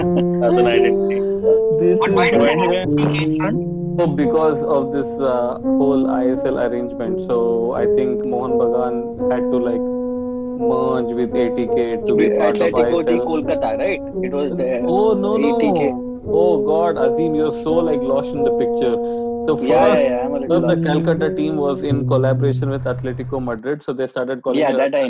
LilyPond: \new Staff \with { instrumentName = "tuba" } { \time 4/4 \tempo 4 = 85 f4 g4 a4 ais4 | d8 dis8 f4 ais2 | c'4 cis'4 fis4 gis4 | ais4 b2 ais4 |
b8 ais8 gis4 ais8 b8 cis'4 | fis4 b2 gis4 | ais4 b4 ais2 | b4 e4 fis4 b,4 | }